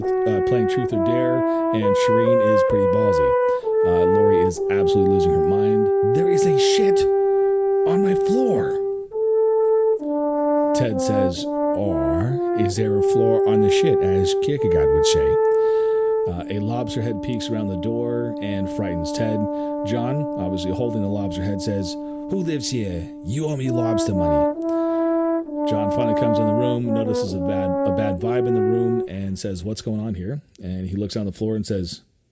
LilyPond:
\new Staff \with { instrumentName = "horn" } { \time 4/4 \tempo 4 = 66 fis'4 e'4 b'8 c''8 b'4 | a'4 g'2.~ | g'2 a'4 d'4 | c'8 d'8 e'8 f'8 g'2 |
a'2 d'2~ | d'1~ | d'2 e'8 d'8 e'4 | d'4. cis'16 b16 cis'4 fis'4 | }